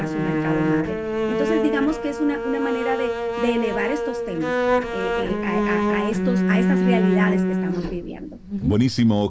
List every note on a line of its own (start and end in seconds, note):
0.00 0.85 D#3
0.85 1.88 A3
1.88 4.41 A#3
4.41 4.82 B3
4.82 5.24 A#3
5.27 6.12 G#3
6.13 7.82 F#3